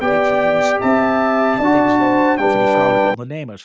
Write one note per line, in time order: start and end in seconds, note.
0.00 0.79 B3
0.00 1.59 G4
0.00 0.81 D5
0.00 0.79 G5
0.80 1.59 C4
0.80 1.58 E5
0.80 2.37 A5
1.58 2.38 D4
1.58 2.38 F#4
1.58 1.98 D5
1.99 2.39 C5
2.37 3.14 G3
2.37 3.14 D4
2.37 3.14 B4
2.37 3.14 G5